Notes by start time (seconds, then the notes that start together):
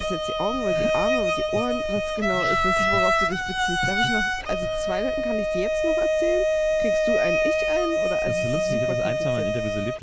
0.00 D#5
2.21 E5
3.31 F#5
4.45 D#5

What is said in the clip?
es jetzt die Augen oder die Arme oder die Ohren? Was genau ist es, worauf du dich beziehst? Darf ich noch, also zwei Leuten kann ich sie jetzt noch erzählen? Kriegst du einen, ich einen? Oder also Das ist lustig, ich habe das ein, zwei Mal in. Interviews erlebt,